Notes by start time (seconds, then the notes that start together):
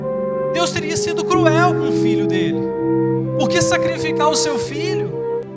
0.00 C5
0.73 G#4
2.51 A#4
3.24 C5
3.96 A#4
4.72 G#4
5.08 A#4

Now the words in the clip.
Deus teria sido cruel com o filho dele. Por que sacrificar o seu filho